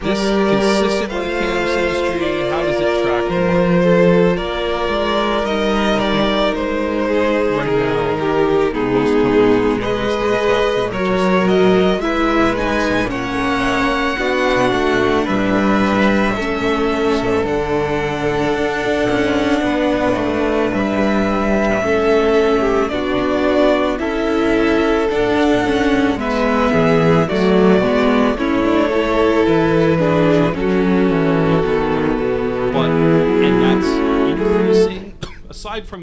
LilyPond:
<<
  \new Staff \with { instrumentName = "violin" } { \time 4/4 \tempo 4 = 55 d''4 f''4 d''4 c''4 | d''4 dis''8 d''8 c''4 ais'4 | gis'4 dis''4 cis''8 dis''8 e''8 gis''8 | fis''2 e''2 |
fis''2. e''4~ | e''4 d''4 e''4 fis''4 | e''4 d''4 cis''4 b'4 | a'2 gis'4 fis'8 gis'16 a'16 | }
  \new Staff \with { instrumentName = "violin" } { \time 4/4 ais'4 c''4. ais'4 a'8 | ais'2~ ais'8 gis'4 g'8 | dis'4 b'4 ais'4 b'4 | cis''4 fis'4 b'4 a'4~ |
a'2 b'2 | a'8. g'16 fis'4 a'2 | b'8 gis'8 fis'4 e'8 a'4 gis'8 | fis'2 e'2 | }
  \new Staff \with { instrumentName = "viola" } { \time 4/4 g'4 f'2.~ | f'4 dis'2. | b4 gis'4 fis'4 e'8 dis'8 | cis'4 d'2 cis'4 |
d'1 | cis'4 d'4 e'4 d'8 cis'8 | b4 a8 b8 cis'16 d'16 e'4 d'8 | cis'4 b2 cis'8 a8 | }
  \new Staff \with { instrumentName = "cello" } { \time 4/4 g4 a4 ais4 f4 | ais8 gis8 g4 gis4 dis4 | gis2 fis4 gis4 | ais4 b8 a8 g4 a4 |
d4 d'8 cis'8 b8 a8 g4 | a4 b4 cis'4 d'4 | gis8 e8 fis8 gis8 a4 e4 | fis8 e8 dis8 b,8 e8 fis8 a8 fis8 | }
>>